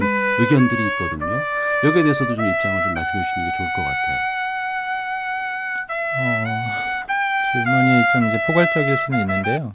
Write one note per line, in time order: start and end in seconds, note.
0.00 0.57 B4
0.57 1.16 C#5
1.20 2.37 D5
2.37 2.95 E5
2.95 5.88 F#5
5.88 6.45 E5
6.45 7.03 F#5
7.07 7.65 G5
7.65 8.21 F5
8.21 9.09 E5
9.11 9.26 F5
9.28 9.42 E5
9.43 9.57 G5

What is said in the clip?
음. 의견들이 있거든요. 여기에 대해서도 좀 입장을 좀 말씀해 주시는 게 좋을 것 같아요. 어, 질문이 좀 이제 포괄적일 수는 있는데요.